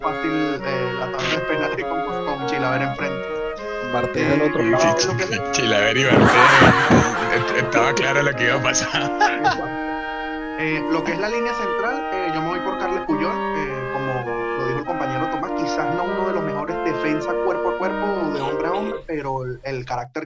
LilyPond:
<<
  \new Staff \with { instrumentName = "flute" } { \time 4/4 \tempo 4 = 101 f''4 cis''4 dis''4 f''8 fis''16 gis''16 | fis''8 f''8 dis''2 cis''4~ | cis''4 f''4 gis''4 fis''4 | f''8 dis''8 cis''4 dis''4 f''4 |
g''4. gis''8 ais''2 | g''4 gis''4 ais''4 gis''4~ | gis''4 g''4 f''4 dis''4 | f''8 dis''8 d''4 dis''4 c''4 | }
  \new Staff \with { instrumentName = "oboe" } { \time 4/4 cis''4 ais'4 c''4 cis''4~ | cis''2 c''4 gis'4~ | gis'4 cis''4 dis''4 cis''4 | c''4 ais'4 gis'4 ais'4~ |
ais'2. d''4 | dis''2 cis''4 c''4 | d''4 dis''4 ais'2 | c''4 ais'2. | }
  \new Staff \with { instrumentName = "clarinet" } { \time 4/4 gis'4 fis'2 gis'4 | cis'4 ais'4 gis'8 fis'8 f'4~ | f'4 gis'2 cis'8 dis'8 | f'2 dis'4 f'4 |
dis'2 f'4 ais'4~ | ais'4 dis'8 f'8 g'2 | f'4 dis'4 f'4 g'4 | f'2 dis'8 f'8 g'4 | }
  \new Staff \with { instrumentName = "bassoon" } { \time 4/4 cis4 fis4 f8 dis8 cis8 f8 | ais8 gis8 fis8 dis8 gis4 cis4~ | cis4 cis'4 c'4 ais4 | a4 ais4 c'4 d'4 |
dis'2 d'4 ais4 | dis'4 c'4 g4 gis4 | ais4 c'4 d'4 g4 | a4 ais4 g4 dis4 | }
>>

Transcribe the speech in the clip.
fácil eh, la tanda de penales con, con Chilaver enfrente. Con Bartés del otro eh, lado. Chilaver y Bartés. Estaba claro lo que iba a pasar. Exacto. Eh, lo que es la línea central, eh, yo me voy por Carles Puyol, eh, como lo dijo el compañero Tomás, quizás no uno de los mejores defensa cuerpo a cuerpo o de hombre a hombre, pero el, carácter